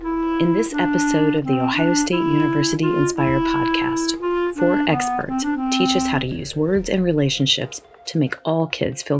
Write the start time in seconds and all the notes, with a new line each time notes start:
0.00 E4
0.69 D4
1.42 C4
1.73 D4
2.09 E4
2.79 F4
3.14 E4
4.19 F4
4.54 D4
4.88 B3
5.25 C4
5.42 D4
5.55 C4